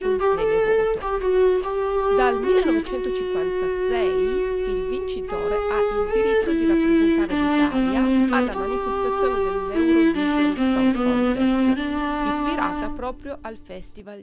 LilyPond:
\new Staff \with { instrumentName = "viola" } { \time 4/4 \tempo 4 = 148 fis'8 g'8 a'4. g'8 fis'4 | g'2 fis'8 e'8 fis'4~ | fis'1~ | fis'4 gis'2 a'4 |
e'2 d'4 c'4~ | c'8 b8 g'2. | e'4 d'4 c'4 b4 | c'4 d'2. | }